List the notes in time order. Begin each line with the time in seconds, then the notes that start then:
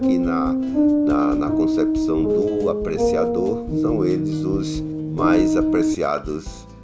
0.00 C4
0.73 D4
1.48 D#4
2.22 G#3
2.96 A#3
3.68 D#3
5.20 D#4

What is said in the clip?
que na na, na concepção do apreciador, são eles os mais apreciados,